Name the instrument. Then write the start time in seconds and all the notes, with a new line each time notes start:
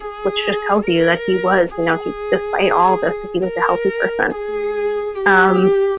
viola
0.00 G#4
0.83 A#4
1.69 G#4
3.41 A#4
4.30 G#4
5.14 G4